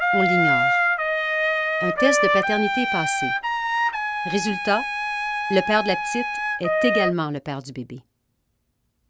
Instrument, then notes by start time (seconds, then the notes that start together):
trumpet
0.00 F5
0.97 D#5
1.96 D5
2.42 G5
3.42 A#5
3.92 G#5
6.63 D#5